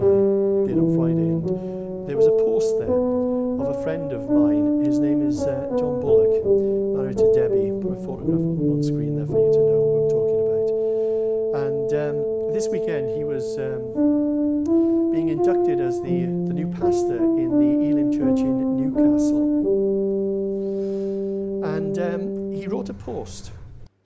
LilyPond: \new Staff \with { instrumentName = "tuba" } { \time 4/4 \tempo 4 = 84 g4 e4 fis4 a4 | b4 cis'4 d'4. cis'8 | b8 a8 g4 a8 g8 fis8 e8 | d4 a2.~ |
a2.~ a8 d'8~ | d'8 e'4 f'4 f4 f'8 | e'8 d'4 c'4 d'4 g8~ | g1 | }